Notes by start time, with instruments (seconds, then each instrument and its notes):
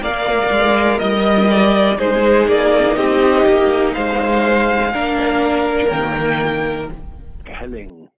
0.00 cello A#3, viola A#4, violin D5 F5
0.51 cello G#3
0.98 cello G3, violin D#5
1.50 violin D5
1.97 cello G#3, viola D#4, violin G#4 C5
2.47 cello A#3, violin D5
2.95 cello C4, violin G4 D#5
3.46 cello A#3
3.92 cello G#3, violin C5 F5
4.92 cello A#3, viola D4, violin A#4
5.88 cello D#3, viola A#3, violin G5